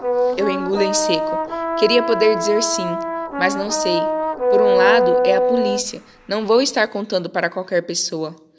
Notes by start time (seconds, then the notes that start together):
0.00 B3
0.37 C#4
0.75 D#4
1.48 E4
3.30 C#4
3.68 D#4
4.37 B3